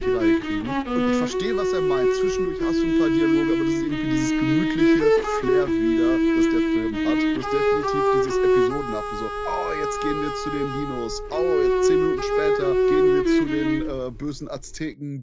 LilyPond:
\new Staff \with { instrumentName = "viola" } { \time 4/4 \tempo 4 = 138 fis'8 e'8 dis'8 cis'8 b4 fis'4~ | fis'2 e'2~ | e'4 dis'2 e'8 a'8 | gis'8 fis'8 e'2. |
dis'4 gis'4 g'4 fis'4 | gis'1~ | gis'2 fis'2 | gis'4 fis'4. e'8 dis'4 | }